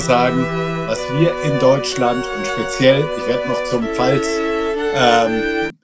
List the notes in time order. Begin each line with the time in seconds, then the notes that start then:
0.00 E3 G4 B4 E5
0.92 B3 F#4 D5
1.90 A#3 C#5 F#5
2.86 B3 B4 D5
3.79 C#4 E4 A4 E5
4.74 D4 F#5
5.24 E4 G5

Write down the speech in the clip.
sagen, was wir in Deutschland und speziell, ich werde noch zum Pfalz ähm,